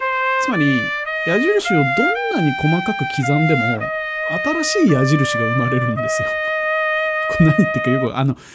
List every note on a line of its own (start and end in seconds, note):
0.00 0.52 C5
0.52 1.05 D5
1.05 1.59 D#5
1.64 2.15 F5
2.15 3.23 G5
3.23 3.77 F5
3.80 4.88 D#5
4.88 5.96 D5
5.96 8.07 D#5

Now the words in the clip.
つまり矢印をどんなに細かく刻んでも新しい矢印が生まれるんですよ。これ何言ってるかよくあの